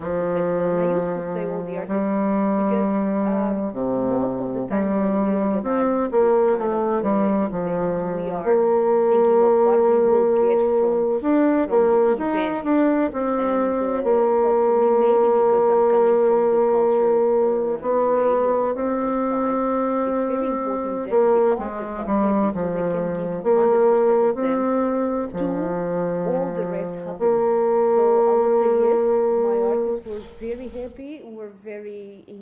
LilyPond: \new Staff \with { instrumentName = "bassoon" } { \time 4/4 \tempo 4 = 64 f2 g2 | c4 g4 c'8 ais8 a8 g8 | f4 ais2. | d'8 ais8 dis'8 d'8 c'4 ais4~ |
ais2. b4 | c'2~ c'8 ais8 gis8 g8 | f4 ais4 c'4 f4~ | f4 ais2. | }